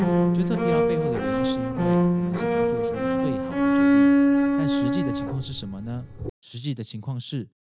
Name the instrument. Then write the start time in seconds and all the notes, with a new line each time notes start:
double bass
0.00 F3
0.57 A#3
1.18 C4
1.76 F3
2.38 A#3
2.94 C4
3.51 C#4